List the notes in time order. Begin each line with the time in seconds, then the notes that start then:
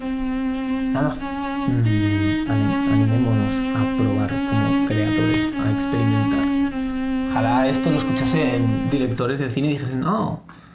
0.00 C4
1.20 C#4
1.85 D#4
2.46 C#4
3.07 C4
4.28 C#4
4.90 D#4
5.52 C#4
6.71 C4